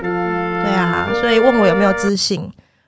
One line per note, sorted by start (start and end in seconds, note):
0.00 1.05 F3
0.00 1.06 F4
0.00 1.06 A4
0.00 2.09 F5
1.06 2.09 A#3
1.06 2.09 A#4
1.06 2.09 D5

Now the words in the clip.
嗯对啊，所以问我有没有自信，